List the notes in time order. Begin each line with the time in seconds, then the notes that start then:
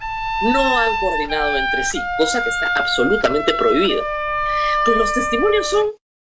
0.00 A5
1.28 G5
1.94 F5
3.24 E5
3.88 D5